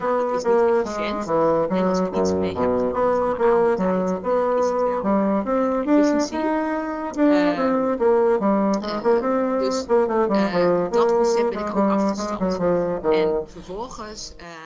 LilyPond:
\new Staff \with { instrumentName = "bassoon" } { \time 4/4 \tempo 4 = 143 b4 ais4 gis4 e4 | fis4 fis,4 b,4 b4 | ais4 fis4 b2 | g4 c'4 d'4 dis'4~ |
dis'4 d'4 c'4 ais4 | g4 gis8 ais8 c'4. ais8 | a8 g8 f4 ais4. gis8 | g4 gis8 fis8 f4 dis4 | }